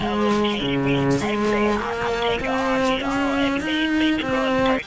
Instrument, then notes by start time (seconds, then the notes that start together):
cello
0.00 G#3
0.61 C#3
1.20 G#3
1.79 A#3
2.40 C4
3.00 C#4
3.60 D#4
4.21 C4